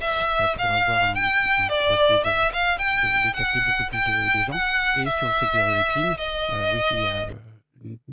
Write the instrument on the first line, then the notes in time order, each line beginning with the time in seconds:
violin
0.00 E5
0.58 F5
1.14 G5
1.69 D5
2.24 E5
2.53 F5
2.78 G5
3.33 F#5
3.92 G5
4.52 F#5
5.05 E5
6.17 D#5